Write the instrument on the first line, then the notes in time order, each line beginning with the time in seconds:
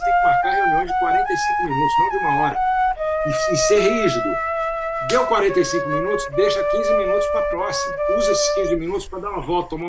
flute
0.00 F5
0.42 G5
0.86 F#5
1.25 G#5
1.69 A#5
2.09 G#5
2.52 F#5
2.96 D#5
3.76 E5
5.47 C#5
6.31 D5
7.57 C#5
7.97 D5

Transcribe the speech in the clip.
têm que marcar reuniões de 45 minutos, não de uma hora, e, e ser rígido. Deu 45 minutos, deixa 15 minutos para a próxima. Usa esses 15 minutos para dar uma volta, tomar